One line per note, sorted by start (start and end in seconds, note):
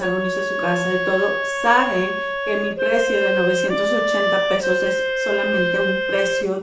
0.00 2.77 C#5
2.77 3.69 C5
3.69 4.61 D5
4.61 6.45 C5